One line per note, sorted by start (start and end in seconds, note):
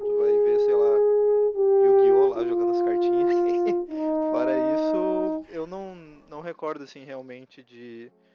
0.00 1.54 G#4
1.54 2.32 G4
2.35 3.88 F4
3.88 5.44 D#4